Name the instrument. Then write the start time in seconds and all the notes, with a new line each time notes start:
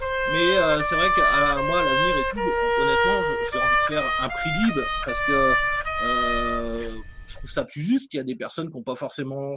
oboe
0.00 C5
0.78 D5
1.55 C5
2.36 A#4
3.51 D5
3.90 D#5
4.28 F5
4.67 D#5
5.07 D5
5.84 D#5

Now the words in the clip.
Mais euh, c'est vrai qu'à moi, à l'avenir et tout, honnêtement, j'ai envie de faire un prix libre parce que euh, je trouve ça plus juste qu'il y a des personnes qui n'ont pas forcément